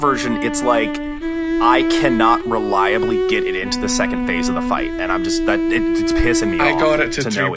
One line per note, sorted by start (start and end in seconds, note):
0.01 1.21 D4
1.21 2.41 E4
2.41 3.61 F#4
3.62 4.77 B3
4.77 7.17 E4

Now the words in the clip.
version, it's like I cannot reliably get it into the second phase of the fight, and I'm just that it, it's pissing me I off. got it to three end.